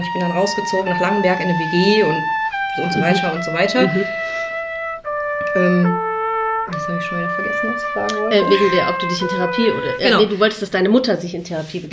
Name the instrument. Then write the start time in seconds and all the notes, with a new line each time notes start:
trumpet
0.00 A#5
0.85 A5
2.51 G5
3.35 E5
5.04 D5
5.83 A4
6.71 D5
8.38 C5
9.20 B4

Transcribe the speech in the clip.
Ich bin dann rausgezogen nach Langenberg in eine WG und, und so mhm. weiter und so weiter. Mhm. Ähm, Jetzt habe ich schon wieder vergessen, was ich sagen wollte. Äh, wegen der, ob du dich in Therapie oder. Äh, genau. nee, du wolltest, dass deine Mutter sich in Therapie begibt.